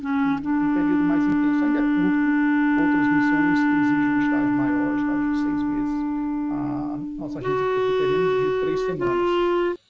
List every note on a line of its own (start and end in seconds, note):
0.00 0.39 C#4
0.41 7.41 D4
7.41 8.97 F#4
8.97 9.75 F4